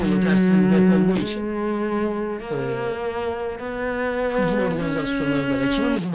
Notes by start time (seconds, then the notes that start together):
0.00 F#3
1.20 G#3
2.40 A#3
3.59 B3
4.80 C#4